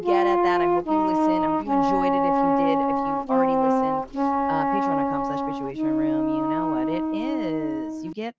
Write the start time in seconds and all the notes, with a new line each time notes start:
0.00 F4
0.83 D#4
1.62 C#4
3.24 C4
4.10 C#4
5.71 D#4